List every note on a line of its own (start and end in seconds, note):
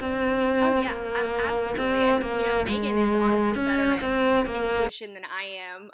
0.00 0.86 C4
0.86 1.75 A#3
1.77 2.21 C4
2.21 2.66 A#3
2.67 3.55 G#3
3.55 4.00 C#4
4.01 4.45 C4
4.45 4.89 A#3